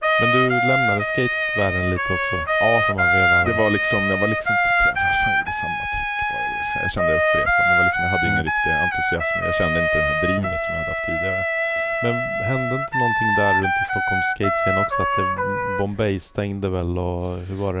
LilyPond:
\new Staff \with { instrumentName = "trumpet" } { \time 4/4 \tempo 4 = 121 dis''4 f''4 dis''2 | cis''4 dis''4 f''4 dis''4~ | dis''4 f''4 g''4 gis''4~ | gis''2 dis''4 f''4 |
fis''4 gis''4 fis''8 e''8 dis''4~ | dis''4 e''2.~ | e''2 a''4. g''8 | fis''4 e''4 cis''4 b'4 | }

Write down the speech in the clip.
Men du lämnade skatevärlden lite också? ja, det var liksom, jag var liksom, vad fan, jag gjorde samma trick bara. Liksom- Jag kände jag upprepade, men var liksom, jag hade ingen Mm. riktig entusiasm. Jag kände inte det här drivet Mm. som jag hade haft tidigare. Men hände inte någonting där runt i Stockholms skatescen också? Att det, Bombay stängde väl och hur var det?